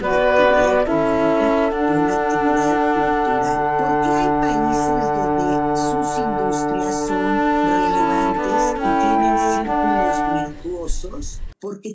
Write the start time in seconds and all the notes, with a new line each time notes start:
0.00 B3 F#4 B4 D5
0.84 C#4 E4 A4 E5
1.70 D4 F#5
3.44 D3
7.08 D4 A5
7.91 C#4 E4
8.33 B3 D4
8.76 C#4 E4 G5
9.22 A3
9.63 D4 F#5